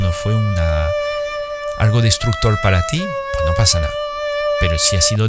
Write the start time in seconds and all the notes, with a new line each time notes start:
0.00 D5
2.20 E5
2.97 C#5
3.70 D5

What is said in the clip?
no fue una algo destructor para ti, pues no pasa nada. Pero si ha sido